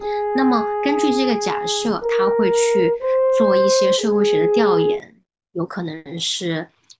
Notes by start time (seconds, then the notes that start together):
0.00 G#4
2.01 A#4
3.00 C5
3.98 G#4